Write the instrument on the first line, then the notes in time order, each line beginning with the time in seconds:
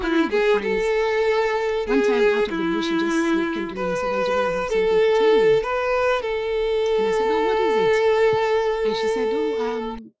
violin
0.02 E4
0.30 G#4
0.62 A4
1.86 G#4
2.49 E4
3.76 B4
4.69 A4
5.62 B4
6.22 A4